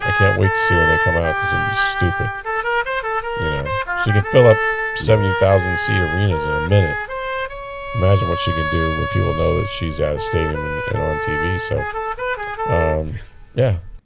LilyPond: \new Staff \with { instrumentName = "oboe" } { \time 4/4 \tempo 4 = 148 gis'4 a'2 g'4~ | g'2 a'8 ais'8 c''8 a'8 | ais'4 c''8 f'8 g'8 a'4.~ | a'8 ais'4 gis'2 ais'8~ |
ais'8 gis'4 c''4 cis''4.~ | cis''1~ | cis''4 a'4 b'4 a'4~ | a'4 gis'8 a'8 b'8 gis'8 a'4 | }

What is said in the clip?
I can't wait to see when they come out because it's gonna be stupid. You know, she can fill up seventy thousand seat arenas in a minute. Imagine what she can do when people know that she's at a stadium and, and on TV. So, um, yeah,